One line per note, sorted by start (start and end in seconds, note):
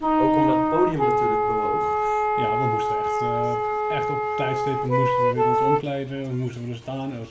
0.01 0.94 D#4
0.97 4.88 G#4
4.88 5.34 B4
5.34 5.81 A4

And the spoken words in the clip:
Ook omdat het podium natuurlijk bewoog. Ja, we moesten echt, eh, echt op tijdstippen moesten we weer ons omkleden, we moesten we er staan, en op